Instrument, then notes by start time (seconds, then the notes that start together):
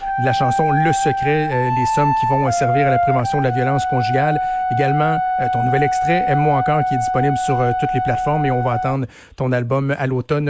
flute
0.00 G5
1.50 A5
2.46 F5
3.22 G5
3.45 F#5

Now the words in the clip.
de la chanson Le Secret, euh, les sommes qui vont servir à la prévention de la violence conjugale. Également, euh, ton nouvel extrait, Aime-moi encore, qui est disponible sur euh, toutes les plateformes et on va attendre ton album à l'automne.